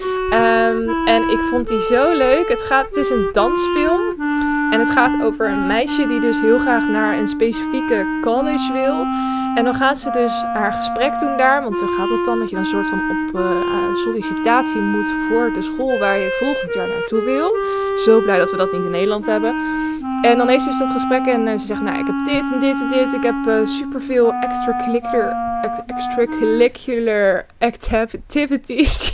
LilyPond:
\new Staff \with { instrumentName = "clarinet" } { \time 4/4 \tempo 4 = 72 fis'4 e'4 a'4. g'8 | f'4 d'4. cis'8 d'4~ | d'4 dis'4 c'2 | ais2 f'4 dis'4 |
f'4 dis'2 c''4 | ais'8 gis'8 g'2 dis'4 | c'2 cis'2~ | cis'4 b4 ais4 b8 dis'8 | }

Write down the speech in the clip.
Um, en ik vond die zo leuk. Het, gaat, het is een dansfilm. En het gaat over een meisje die dus heel graag naar een specifieke college wil. En dan gaat ze dus haar gesprek doen daar. Want zo gaat het dan dat je dan soort van op uh, sollicitatie moet voor de school waar je volgend jaar naartoe wil. Zo blij dat we dat niet in Nederland hebben. En dan heeft ze dus dat gesprek en uh, ze zegt, nou, ik heb dit en dit en dit. Ik heb uh, superveel extracurricular extracurricular activities.